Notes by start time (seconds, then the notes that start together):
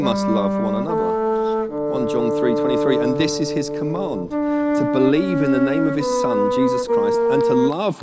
0.00 G3
0.86 A3
1.68 D3
4.29 D4
5.13 C#4
5.98 B3
6.86 A#3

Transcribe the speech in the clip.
must love one another. 1 John 3, 23, and this is his command to believe in the name of his Son, Jesus Christ, and to love